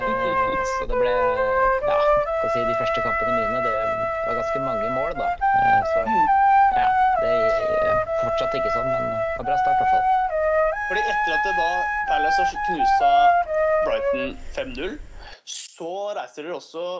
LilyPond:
\new Staff \with { instrumentName = "flute" } { \time 4/4 \tempo 4 = 134 c''2 b'4 c''4 | d''4 e''2.~ | e''2.~ e''8 f''8 | g''4 e''8 a''8 g''4 fis''4 |
e''4 dis''4 e''2~ | e''4 fis''2 dis''4 | gis''2. g''4 | gis''8 g''8 f''4 dis''4 cis''4 | }